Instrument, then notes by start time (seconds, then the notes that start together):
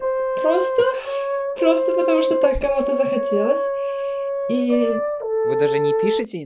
horn
0.00 C5
1.04 C#5
1.57 C5
2.61 C#5
4.69 D5
5.21 A4